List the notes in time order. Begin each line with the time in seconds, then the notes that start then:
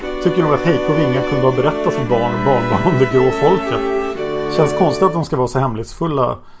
0.00 B3 D4 F#4 D5
1.55 A3
2.06 G3 B4 E5
3.12 A3 C#4 A4
3.65 G4
4.14 D3 A3 F#4 D5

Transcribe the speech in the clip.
tycker nog att Heiko Vinga kunde ha berättat för barn och barnbarn om det grå folket. Känns konstigt att de ska vara så hemlighetsfulla